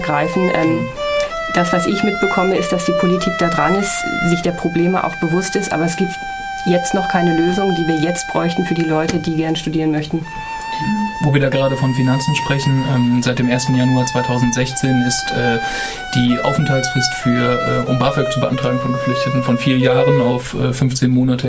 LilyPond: \new Staff \with { instrumentName = "violin" } { \time 4/4 \tempo 4 = 94 c''4. d''8 e''4 f''4 | d''4 e''4 f''4 g''4~ | g''1~ | g''1 |
a''2 ais''2~ | ais''4 a''2 g''4~ | g''4 fis''8 e''8 fis''4 e''4 | dis''4 cis''2 b'4 | }